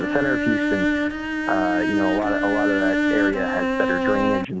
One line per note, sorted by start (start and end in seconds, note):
0.00 1.11 D4
1.11 2.22 D#4
2.22 3.33 D4
3.33 4.44 C4